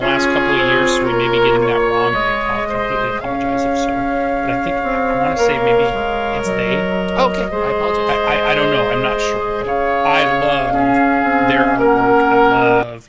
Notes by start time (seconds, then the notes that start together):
0.00 C#4 F4 G#4 C#5
0.57 C4
1.05 A#3 A#4
1.61 C#5
2.12 G#3 G#4 D#5
2.68 C5
3.20 C#4 C#5 F5
4.83 C4
5.36 A#3 A#4
5.92 G#3
6.44 F#3 D#5
7.50 G#3 G#4 C5
9.64 C#3 C#5 F5
10.71 C#4 G#4
11.23 C4
11.77 A#3 A#4 F#5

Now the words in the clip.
last couple of years, so we may be getting that wrong, and we apo- completely apologize if so. But I think I, I want to say maybe it's they. Oh, okay. I apologize. I, I, I don't know. I'm not sure, but I love their artwork. I love,